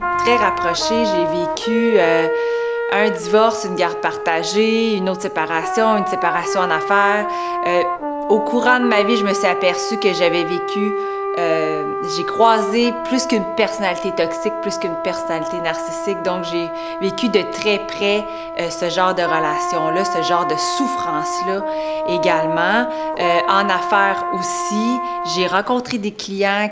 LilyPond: \new Staff \with { instrumentName = "trombone" } { \time 4/4 \tempo 4 = 75 f'4 dis'4 ais'2 | gis'2. fis'4 | g'4 f'4 d'4 g'4~ | g'1 |
e'1~ | e'1 | f'2. dis'4~ | dis'4 f'2. | }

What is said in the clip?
très rapproché, j'ai vécu euh, un divorce, une garde partagée, une autre séparation, une séparation en affaires. Euh, au courant de ma vie, je me suis aperçue que j'avais vécu euh, j'ai croisé plus qu'une personnalité toxique, plus qu'une personnalité narcissique. Donc, j'ai vécu de très près euh, ce genre de relation-là, ce genre de souffrance-là également. Euh, en affaires aussi, j'ai rencontré des clients